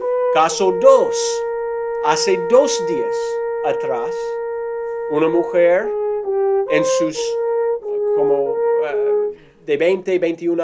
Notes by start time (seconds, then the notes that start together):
0.00 B4
0.48 A#4
5.80 G#4
6.23 G4
6.66 C5
7.14 A#4
7.81 G#4
8.45 A#4
8.89 G#4